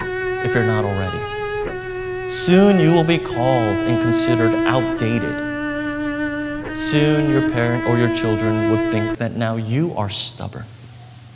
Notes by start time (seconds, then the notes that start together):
0.00 F#4
0.82 G#4
1.68 F#4
3.31 E4
4.96 D4
6.67 D#4
7.50 E4